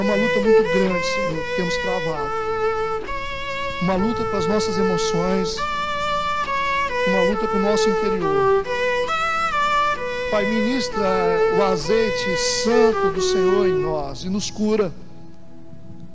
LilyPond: \new Staff \with { instrumentName = "viola" } { \time 4/4 \tempo 4 = 137 b'4 a'8 b'8 c''4 b'4~ | b'4 a'2 cis''4~ | cis''4 a'2.~ | a'8. d''2 cis''4 b'16~ |
b'8. a'2 g'4 b'16~ | b'8. e''4 d''4 b'4~ b'16~ | b'4 a'2 b'4~ | b'4 a'8 g'8 fis'2 | }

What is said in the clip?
uma luta muito grande, Senhor, que temos travado. Uma luta com as nossas emoções, uma luta com o nosso interior. Pai, ministra o azeite santo do Senhor em nós e nos cura.